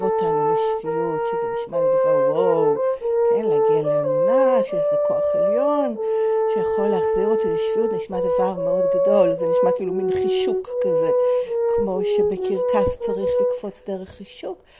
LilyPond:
\new Staff \with { instrumentName = "horn" } { \time 4/4 \tempo 4 = 141 a'2 ais'2 | c''4. ais'8 a'8 c''8 ais'4 | a'4 d''8 c''4. d''4~ | d''2 a'2~ |
a'2. b'4 | cis''2 b'4 fis'4~ | fis'4 b'2 ais'4 | gis'4 fis'8 b'4 ais'8 b'4 | }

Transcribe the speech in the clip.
אותנו לשפיות, שזה נשמע לדבר וואו, כן, להגיע לאמונה, שזה כוח עליון, שיכול להחזיר אותי לשפיות, נשמע דבר מאוד גדול, זה נשמע כאילו מין חישוק כזה, כמו שבקרקס צריך לקפוץ דרך חישוק,